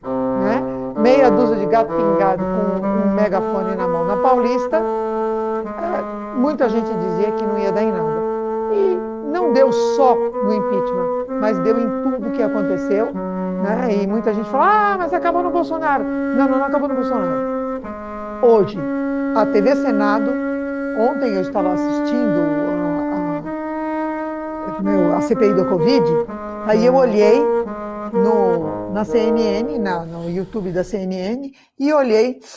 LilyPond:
\new Staff \with { instrumentName = "bassoon" } { \time 4/4 \tempo 4 = 64 c4 d4 e8 fis8 g8 a8 | b4 a4 gis4 a4~ | a2 ais4 b4 | c'4 cis'4 fis4 gis4 |
cis4 cis'4 c'4 gis4 | cis'2. d'4~ | d'4 dis'4. d'8 c'8 ais8 | gis8 f8 ais8 gis8 ais8 gis,8 dis4 | }